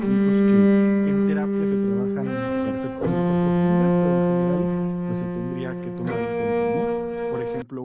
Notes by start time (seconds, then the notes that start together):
0.00 G3
2.26 C4
3.05 F3
6.10 A#3